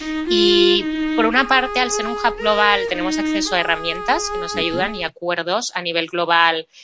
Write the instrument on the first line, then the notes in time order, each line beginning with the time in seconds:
viola
0.00 D#4
0.26 F4
0.78 D#4
1.32 G#4
2.38 A#4
2.93 D#4
3.45 G#4